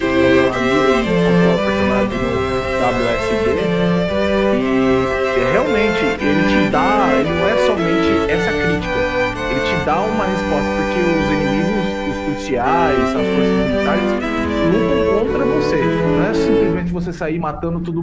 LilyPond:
<<
  \new Staff \with { instrumentName = "violin" } { \time 4/4 \tempo 4 = 114 c''4 e''4 d''2 | e''2~ e''8. d''4~ d''16~ | d''8. e''2 f''4 g''16~ | g''8. fis''8 e''8 d''4 e''4 fis''16~ |
fis''8. g''4 fis''4 g''4~ g''16~ | g''1 | e''4 d''2 e''8 d''8 | cis''4 b'2 a'4 | }
  \new Staff \with { instrumentName = "violin" } { \time 4/4 g'4 c''2 b'4 | c''2.~ c''8. b'16~ | b'8. c''2. b'16~ | b'8. c''4 b'4 a'4~ a'16~ |
a'8. b'4 c''4 b'4~ b'16~ | b'1 | g'4 a'4 g'8 f'8 e'4~ | e'4 fis'4 e'8 d'8 cis'4 | }
  \new Staff \with { instrumentName = "viola" } { \time 4/4 e'4 g'4 a'4 g'4~ | g'2 a'4.~ a'16 g'16~ | g'2~ g'8. a'4 d'16~ | d'8. c'4 g'8 fis'8 e'4 d'16~ |
d'1~ | d'1 | c'2 b2 | a2 gis4 e4 | }
  \new Staff \with { instrumentName = "cello" } { \time 4/4 c4 c'4 f4 g4 | c4 c'8 b8 a8. f4 g16~ | g8. c4 c'8 b8 a4 g16~ | g8. a4 b4 cis'4 d'16~ |
d'8. b4 a4 g4~ g16~ | g1 | c'4 fis4 g4 gis4 | a4 d4 e4 a,4 | }
>>